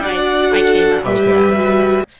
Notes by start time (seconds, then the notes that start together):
0.00 D4 F#4 D5 F#5
0.51 A4
1.02 G3 G4 B4 E5
1.54 F#4